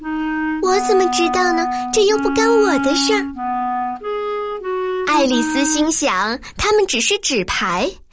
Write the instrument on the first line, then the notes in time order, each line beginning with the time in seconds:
clarinet
0.00 D#4
0.63 B3
2.08 C#4
3.34 B3
4.00 G#4
4.60 F#4
5.09 E4
5.27 D#4